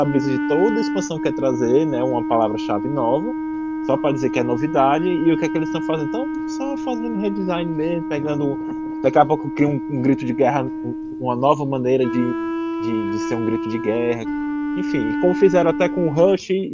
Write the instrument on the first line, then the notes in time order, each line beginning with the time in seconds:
clarinet
0.00 D4
1.11 D#4
12.00 E4
14.21 D4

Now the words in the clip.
a brisa de toda a expansão quer trazer, né? Uma palavra-chave nova. Só para dizer que é novidade. E o que é que eles estão fazendo? Então, só fazendo redesign mesmo, pegando. Daqui a pouco cria um, um grito de guerra, um- uma nova maneira de, de, de ser um grito de guerra. Enfim, como fizeram até com o Rush,